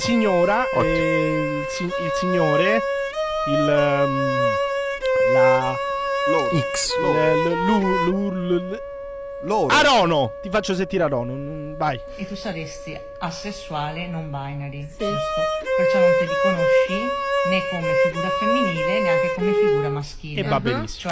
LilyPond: \new Staff \with { instrumentName = "violin" } { \time 4/4 \tempo 4 = 96 c''2. cis''4~ | cis''4 dis''4 cis''2 | c''4 cis''2 b'4 | ais'8 b'8 cis''2.~ |
cis''1~ | cis''1 | dis''4 c''4 cis''8 c''8 cis''4~ | cis''8 c''8 cis''4 c''4 gis'4 | }